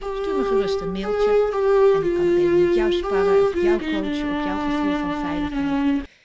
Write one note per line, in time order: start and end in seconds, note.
0.01 1.02 G4
1.02 1.52 G#4
1.52 2.02 G4
2.02 3.02 F4
3.02 3.53 G4
3.54 3.79 F4
3.80 4.02 D#4
4.02 5.51 D4
5.51 6.01 C#4